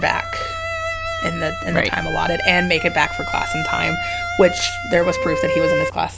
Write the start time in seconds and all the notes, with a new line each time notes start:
0.00 E5
1.87 G5
2.75 F5
5.00 C5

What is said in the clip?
back in the in the Right. time allotted and make it back for class in time. Which there was proof that he was in his class